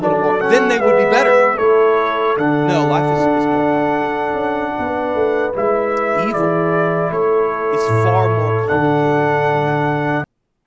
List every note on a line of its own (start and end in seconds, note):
0.00 0.78 F#3
0.00 0.40 D4
0.00 0.77 A4
0.00 0.40 D5
0.40 0.79 C#4
0.40 0.80 F#5
0.77 1.57 G#3
0.77 1.58 B3
0.77 1.56 B4
0.77 1.57 E5
1.56 2.37 A3
1.56 2.37 E4
1.56 4.71 A4
1.56 2.36 C#5
2.37 3.15 D3
2.37 5.53 D4
2.37 5.53 F#5
3.17 4.33 D4
4.33 4.72 C#4
4.77 5.14 B3
4.77 6.32 B4
5.14 5.53 A3
5.53 6.34 G#3
5.53 8.67 E4
5.53 6.32 E5
6.32 7.10 E3
6.32 7.10 G#4
6.32 7.11 D5
7.10 7.87 A3
7.10 10.24 A4
7.10 8.68 C#5
7.87 8.66 A2
8.67 10.24 D3
8.67 10.24 D4
8.67 10.24 F#5